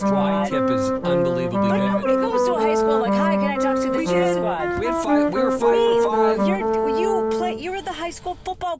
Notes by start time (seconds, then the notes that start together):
0.00 G3
0.49 C4
1.02 F3
1.52 G3
2.03 C4
2.30 B3
2.54 A3
3.04 G3
3.53 C4
4.04 F3
4.58 F4
4.83 E4
5.06 D4
5.33 C4
5.59 A#3
6.10 A3
6.36 G3
6.58 A3